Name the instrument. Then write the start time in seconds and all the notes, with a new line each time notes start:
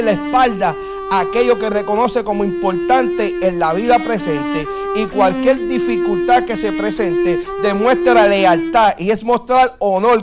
viola
0.00 D4
0.45 G4
2.30 F4
3.68 D#4
4.18 D4
4.64 G4
5.11 C4
5.56 F4
6.49 D#4
6.97 F4
7.45 G4
7.89 F4
8.36 E4